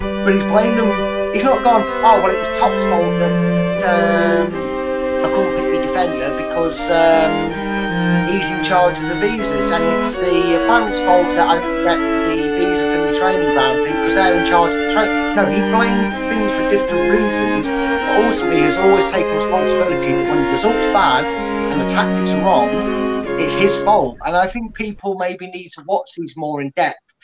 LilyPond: <<
  \new Staff \with { instrumentName = "violin" } { \time 4/4 \tempo 4 = 80 d''2 e''2 | d''2 c''2 | dis''4 f''4 g''2 | fis''8 e''4 fis''2 e''8~ |
e''8 fis''4 a''4 g''4 f''8~ | f''8 g''2 gis''4 g''8~ | g''8 f''4 dis''4 f''4.~ | f''4 dis''2 cis''4 | }
  \new Staff \with { instrumentName = "violin" } { \time 4/4 b'2 c''2~ | c''4 b'4 g'2~ | g'4 ais'2.~ | ais'8 b'4 cis''4 b'4. |
a'1~ | a'8 ais'4 c''2 ais'8~ | ais'8 gis'8 ais'8 c''4. ais'8 a'8 | ais'2 gis'8 fis'8 f'4 | }
  \new Staff \with { instrumentName = "viola" } { \time 4/4 g'2. a'4~ | a'4 g'8 f'8 dis'2~ | dis'4 d'4 dis'2~ | dis'8 cis'8 b8 fis'8 e'8 d'4 e'8~ |
e'8 d'2 e'4 d'8~ | d'4. dis'4 f'8 dis'8 cis'8 | dis'8 f'8 g'8 gis'8 fis'8 f'4 dis'8 | cis'2 c'4 gis4 | }
  \new Staff \with { instrumentName = "cello" } { \time 4/4 g2 c'8 b8 a8 g8 | f4 g4 c'2~ | c'4 ais8 gis8 g8 f8 dis4~ | dis8 gis4 ais4 b4 cis'8~ |
cis'8 d'2 cis'4 d'8~ | d'8 g4 c'4 gis4 ais8 | c'8 cis'4 gis4 cis8 cis'8 c'8 | ais8 gis8 fis4 gis4 cis4 | }
>>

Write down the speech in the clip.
but he's blamed them. He's not gone. Oh well, it was Top's fault that um, I couldn't pick me defender because um, he's in charge of the visas, and it's the fans' fault that I didn't get the visa for my training ground thing because they're in charge of the train. No, he blamed things for different reasons, but ultimately has always taken responsibility that when the result's bad and the tactics are wrong, it's his fault. And I think people maybe need to watch these more in depth